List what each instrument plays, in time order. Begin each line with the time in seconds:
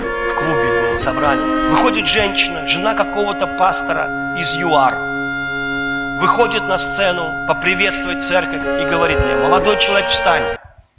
0.00 cello A#3 F4, horn A#4, oboe C#5
0.98 cello C4 D#4, horn G#4, oboe D#5
1.97 cello C#4, oboe F5
3.95 cello C#3
7.61 cello C#4
8.62 cello G#4, horn C#5
9.10 cello C4
9.61 cello A#3 A#4, oboe G5